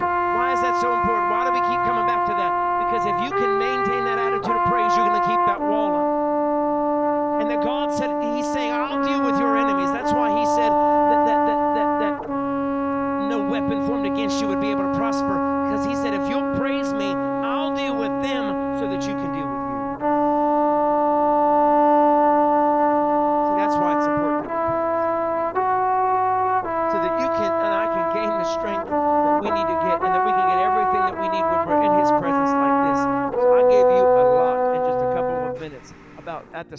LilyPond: \new Staff \with { instrumentName = "trombone" } { \time 4/4 \tempo 4 = 54 f'2. g'4 | f'4 d'2. | cis'4 d'2 cis'4~ | cis'1~ |
cis'2 d'2~ | d'2 e'4 fis'4 | e'2 d'8 e'8 fis'4 | e'8 d'8 cis'4 b2 | }